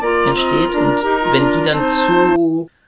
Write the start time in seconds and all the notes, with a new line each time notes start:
0.00 A#3 F4 D5 A#5
0.34 C4 D#5
0.68 D4 A#4
1.01 D#4 G4
1.21 F4
1.36 D4
1.71 C4 D#4 C5 A5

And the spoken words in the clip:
entsteht und wenn die dann zu